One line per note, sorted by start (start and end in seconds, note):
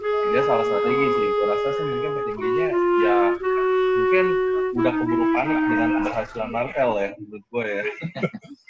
0.00 2.36 G#4
2.38 2.69 F#4
2.69 3.36 F4
3.40 4.74 F#4
4.74 4.89 E4
4.89 5.04 D#4
5.04 5.38 E4
5.42 6.09 D#4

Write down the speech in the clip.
dia salah strategi sih. Gue rasa sih mungkin petingginya ya mungkin udah keburu panik dengan keberhasilan Marvel ya menurut gue ya.